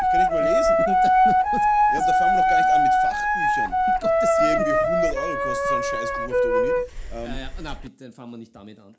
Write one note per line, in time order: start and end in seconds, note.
0.00 0.29 F#5
0.29 0.85 E5
0.85 1.43 F#5
1.43 1.98 G#5
1.98 3.10 F#5
3.10 3.67 G#5
3.69 3.98 F#5
4.02 4.58 E5
4.58 4.83 D#5
4.83 5.12 E5
5.15 6.29 C#5
6.30 6.87 B4